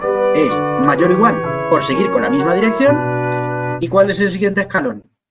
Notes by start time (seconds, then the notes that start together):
0.00 G3 B3 B4 D5
0.48 D3 F#4
0.95 E3 G4 C#5
1.43 C#3 E4
1.89 F#3 C#4 A#4
2.38 F#4
2.62 E4
2.86 B2 D4 F#4 B4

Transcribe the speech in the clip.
es mayor o igual por seguir con la misma dirección. ¿Y cuál es el siguiente escalón?